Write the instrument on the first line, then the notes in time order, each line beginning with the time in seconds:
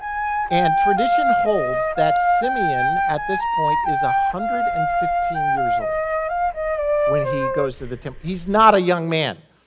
flute
0.00 G#5
0.49 G5
0.96 F5
1.45 D#5
1.94 F5
2.42 G5
3.16 G#5
3.39 A#5
3.84 G5
4.37 F5
5.34 G5
5.56 F5
5.80 D#5
6.28 F5
6.53 D#5
6.77 D5
7.24 C5